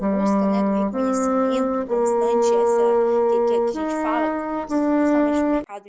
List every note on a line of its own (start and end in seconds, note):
0.00 0.92 G3
0.92 1.85 C4
1.88 3.73 A#3
3.73 4.67 D#4
4.69 5.62 D4